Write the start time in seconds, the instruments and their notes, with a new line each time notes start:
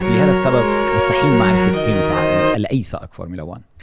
0.00 cello F#3, viola F#4, violin A#4 C#5
0.44 cello G#3
0.88 cello A#3
1.31 cello F#3
1.73 cello D#3, violin D#5
2.13 violin C5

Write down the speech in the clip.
لهذا السبب مستحيل معرفة قيمة العقد من لاي سائق فورمولا 1